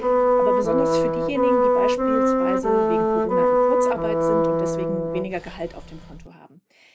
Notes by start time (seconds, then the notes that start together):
0.00 B3
0.63 E3
1.34 B3
1.96 C4
2.62 A3
3.28 B3
3.94 E3